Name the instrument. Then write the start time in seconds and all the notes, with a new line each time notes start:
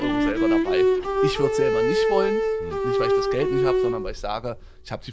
viola
0.00 D4
0.35 E4
0.65 F#4
1.04 G4
1.35 A4
2.70 G4
3.39 F#4